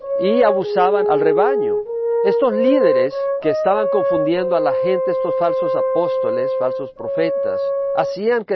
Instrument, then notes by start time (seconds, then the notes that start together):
horn
0.00 C#5
0.61 G#4
1.85 A#4
2.48 C5
3.09 C#5
3.42 D#5
3.70 C#5
4.33 C5
6.96 C#5